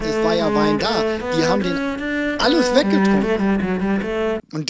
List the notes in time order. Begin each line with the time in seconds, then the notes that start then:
0.00 A3
0.39 G#3
0.81 A3
1.20 B3
1.62 C#4
1.98 D4
2.42 B3
2.82 G3
3.22 A3
3.39 G3
3.61 F#3
3.80 G3
4.02 A3